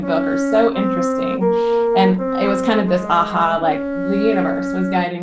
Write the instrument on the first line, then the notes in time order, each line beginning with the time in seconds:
bassoon
0.00 C#4
0.72 C4
1.40 A#3
2.17 C4
2.85 G#3
3.61 C#4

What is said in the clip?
book are so interesting. And it was kind of this aha, like the universe was guiding